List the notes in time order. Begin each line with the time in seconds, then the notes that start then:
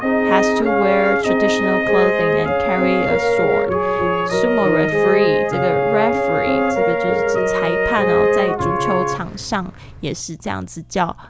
0.00 C4 D#4 G#4 D#5
0.61 C#4 F5
1.23 C4 D#4 D#5
1.85 G#3 G#4 C5
2.45 C#4 C#5 F5
2.77 C4
3.09 A#3 A#4
3.36 G#3
3.68 F#3 G#4 C#5
3.99 F3
4.29 F#3 A#4 D#5
4.61 D#3
4.91 G#3 G#4 C5
5.50 C#3 C#5 F5
6.11 C#4
6.45 C4
6.75 A#3 A#4
7.08 G#3
7.33 F#3 D#5
7.95 G#3 G#4 C5
8.47 F#4
8.58 C#3 F4 G#4 C#5